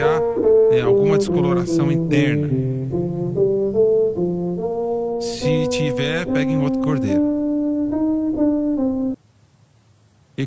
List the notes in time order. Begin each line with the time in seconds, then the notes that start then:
0.00 A#3
0.42 A3
0.84 G3
1.27 F3
1.66 E3
2.08 D3
2.48 C3
2.92 F3
3.35 G3
3.73 A3
4.16 F3
4.57 A#3
5.41 B3
6.27 C4
7.07 D4
7.91 D#4
8.36 D4
8.77 C4